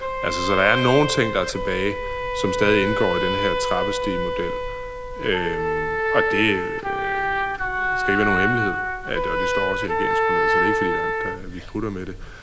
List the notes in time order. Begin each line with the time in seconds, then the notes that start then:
0.00 C5
1.53 B4
5.32 A4
6.82 G4
7.58 F#4
9.14 B4
9.88 A4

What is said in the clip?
Altså, så der er nogle ting, der er tilbage, som stadig indgår i den her trappestige-model. Øh, og det øh, skal ikke være nogen hemmelighed, at, og det står også i regeringsgrundlaget, så det er ikke fordi, der, der, vi putter med det